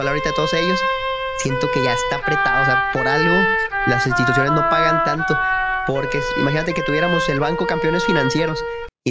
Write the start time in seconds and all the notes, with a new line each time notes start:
0.01 C5
1.48 B4
2.22 G4
2.95 A4
3.70 G4
4.09 F4
4.45 E4
5.17 F#4
5.94 B4
6.69 C5
7.39 A#4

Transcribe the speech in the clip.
hablar ahorita de todos ellos, siento que ya está apretado. O sea, por algo las instituciones no pagan tanto. Porque imagínate que tuviéramos el banco campeones financieros y